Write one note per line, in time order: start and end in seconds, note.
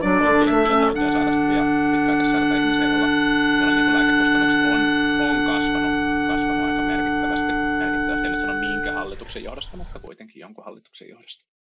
0.00 0.22 F#3
0.00 0.67 D4
0.00 9.06 A4
0.00 0.45 D5
0.22 0.45 D3
0.45 0.91 A3
0.45 0.91 E5
0.67 0.89 C#4
0.91 9.04 D3
0.91 9.06 D4
0.91 9.07 F#5